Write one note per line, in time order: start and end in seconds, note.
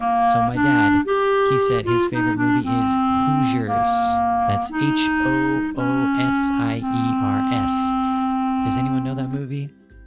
0.00 0.51 A#3
0.54 1.04 D4
1.04 1.83 G4
1.83 2.09 F4
2.11 2.35 D#4
2.35 2.62 D4
2.62 3.65 C4
3.65 4.69 A#3
4.69 5.73 D#4
5.74 6.78 C#4
6.78 9.39 C4